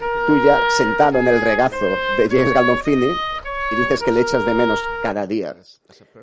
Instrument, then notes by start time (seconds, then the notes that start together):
oboe
0.00 A#4
1.12 G#4
1.71 C5
2.29 C#5
2.84 D#5
3.44 C#5
4.00 A#4